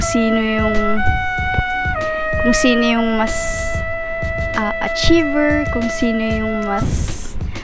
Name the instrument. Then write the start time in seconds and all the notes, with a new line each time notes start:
trumpet
0.00 E5
0.96 F#5
1.94 D#5
2.96 E5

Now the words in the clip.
sino yung kung sino yung mas uh, achiever, kung sino yung mas